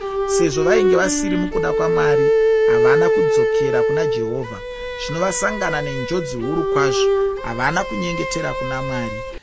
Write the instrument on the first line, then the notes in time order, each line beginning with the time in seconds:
viola
0.00 G4
0.52 F#4
1.02 D4
1.51 A4
4.43 B4
6.41 G4
7.37 C5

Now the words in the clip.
Sezvo vainge vasiri mukuda kwamwari havana kudzokera kuna jehovha. Zvino vasangana nenjodzi huru kwazvo havana kunyengetera kuna mwari.